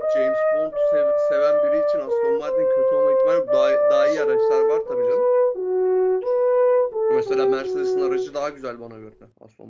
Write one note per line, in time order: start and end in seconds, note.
0.00 0.69 D#5
0.72 2.07 D5
2.07 2.41 A#4
2.44 3.47 C5
3.47 4.16 D5
4.16 4.85 A4
4.86 5.55 B4
5.55 6.22 F#4
6.22 6.91 B4
6.92 7.25 A4
7.25 7.60 G4
7.60 8.29 F#4